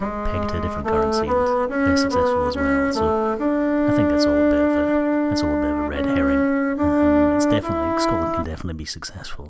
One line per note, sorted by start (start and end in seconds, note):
0.00 0.83 G#3
0.83 1.25 A3
1.26 1.68 B3
1.69 2.10 C#4
2.10 2.52 B3
2.54 2.94 C#4
2.94 3.36 A3
3.38 5.92 D4
5.92 6.76 C#4
6.76 7.61 D4
7.61 8.44 E4